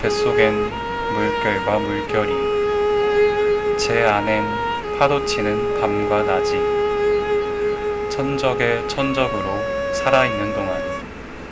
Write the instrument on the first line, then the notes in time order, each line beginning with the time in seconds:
violin
0.02 G#4
0.70 A#4
2.08 G#4
4.13 A#4
4.82 G#4
8.98 C#5